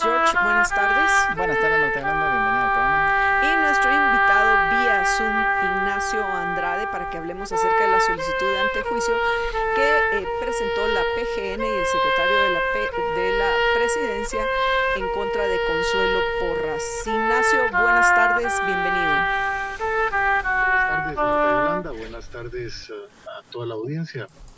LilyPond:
\new Staff \with { instrumentName = "oboe" } { \time 4/4 \tempo 4 = 88 e'8 f'8 g'4 a'4 g'4~ | g'1~ | g'2. a'4 | c''4 ais'4 a'4 ais'4~ |
ais'4 c''2 ais'4~ | ais'4 c''4 ais'2~ | ais'4 a'4 f'4 g'4~ | g'4 a'8 g'8 fis'4 d'4 | }